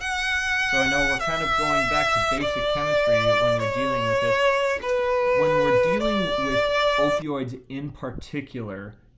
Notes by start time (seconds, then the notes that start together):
0.00 F#5
1.19 E5
2.41 D5
3.59 C#5
4.82 B4
5.99 D5